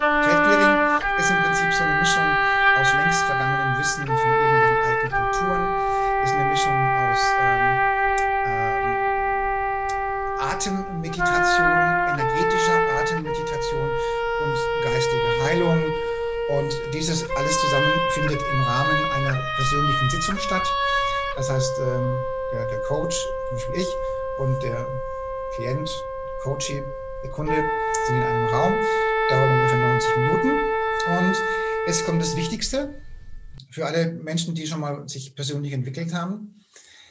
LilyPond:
\new Staff \with { instrumentName = "oboe" } { \time 4/4 \tempo 4 = 59 d'4 g'2. | a'4 g'2.~ | g'2. f'4 | a'4 ais'2.~ |
ais'4 c''4 cis''4 dis''4 | cis''4 c''2.~ | c''2. a'4~ | a'1 | }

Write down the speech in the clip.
Cell Clearing ist im Prinzip so eine Mischung aus längst vergangenem Wissen von irgendwelchen alten Kulturen, ist eine Mischung aus ähm, ähm, Atemmeditation, energetischer Atemmeditation und geistige Heilung. Und dieses alles zusammen findet im Rahmen einer persönlichen Sitzung statt. Das heißt, ähm, der, der Coach, zum Beispiel ich, und der Klient, der Coachee, der Kunde sind in einem Raum, dauert ungefähr 90 Minuten. Und jetzt kommt das Wichtigste für alle Menschen, die schon mal sich persönlich entwickelt haben.